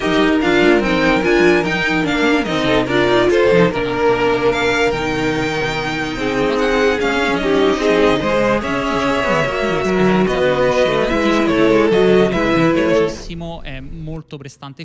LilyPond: <<
  \new Staff \with { instrumentName = "violin" } { \time 4/4 \tempo 4 = 146 dis''4 f''4 g''4 gis''4 | g''4 f''4 dis''4 d''4 | c''4 ais'2 f''4 | g''1 |
fis''4 f''4 dis''2~ | dis''4 e''2.~ | e''4 dis''2 e''4 | cis''4 dis''4 e''4 cis''4 | }
  \new Staff \with { instrumentName = "violin" } { \time 4/4 ais'1~ | ais'2~ ais'8 a'8 ais'4 | a'4 ais'2.~ | ais'2. gis'4~ |
gis'2 g'4 gis'4 | c''4 cis''2. | ais'4 b'2. | a'2 b'4. a'8 | }
  \new Staff \with { instrumentName = "viola" } { \time 4/4 g'4 f'4 dis'4 f'4 | dis'4 d'4 dis'4 f'4~ | f'8 dis'8 d'2. | dis'1~ |
dis'4 cis'4 dis'2 | gis'2. fis'4~ | fis'2. e'4~ | e'4 fis'4 e'2 | }
  \new Staff \with { instrumentName = "cello" } { \time 4/4 dis'4 d'4 c'4 d'4 | dis'4 ais4 c'4 d'8 dis'8 | f'8 f8 ais2. | dis2. c'4~ |
c'4 cis'2 c'4 | gis4 cis'4. b8 ais4 | fis4 b4. a8 gis4 | a8 gis8 fis4 gis8 e8 a4 | }
>>